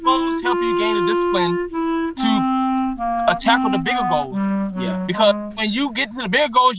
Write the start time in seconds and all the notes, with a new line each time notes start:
0.00 E4
0.42 F4
1.69 E4
2.16 C4
2.96 A#3
3.43 C4
3.82 B3
4.30 G3
4.70 F#3
5.10 G#3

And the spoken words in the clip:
goals help you gain the discipline to uh, tackle the bigger goals. Yeah. Because when you get to the bigger goals,